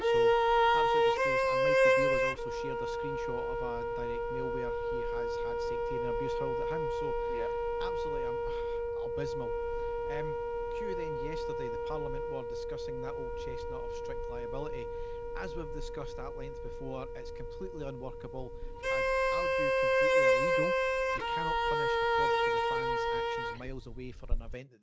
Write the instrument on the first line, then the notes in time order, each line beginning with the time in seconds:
violin
0.00 A#4
1.17 C5
2.37 A#4
18.83 C5
21.19 A#4